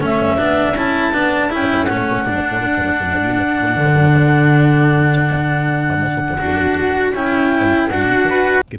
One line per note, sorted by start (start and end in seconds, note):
0.00 0.38 A3
0.00 0.37 C#4
0.00 8.25 A4
0.00 0.77 E5
0.37 0.74 B3
0.37 0.75 D4
0.74 1.11 C#4
0.74 1.13 E4
0.74 1.52 A5
1.12 1.50 B3
1.12 1.49 D4
1.49 1.89 C#4
1.49 1.87 E4
1.49 1.84 G5
1.84 2.27 A3
1.84 2.24 C#4
1.84 7.09 F#5
2.24 6.37 D4
2.24 3.76 D4
3.76 6.39 D3
6.39 7.12 D4
6.39 7.14 F#4
7.12 7.87 C#4
7.12 7.90 E4
7.12 7.89 G5
7.89 8.62 D4
7.89 8.62 F#4
7.89 8.62 F#5
8.29 8.62 B4